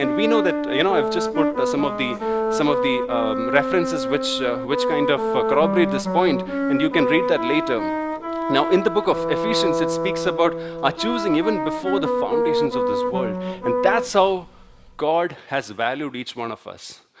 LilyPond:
\new Staff \with { instrumentName = "bassoon" } { \time 4/4 \tempo 4 = 137 d'2 a4 d'8 b8 | gis4 a4 b4 c'4~ | c'2~ c'8. b4 a16~ | a8. g4 fis4 cis'4 b16~ |
b8. e'4 dis'4 e'4~ e'16~ | e'8. e2.~ e16~ | e4 e'4 dis'4 cis'8 b8 | ais4 b4 fis4 b4 | }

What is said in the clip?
And we know that you know I've just put uh, some of the some of the um, references which uh, which kind of uh, corroborate this point, and you can read that later. Now, in the book of Ephesians, it speaks about our choosing even before the foundations of this world. And that's how God has valued each one of us.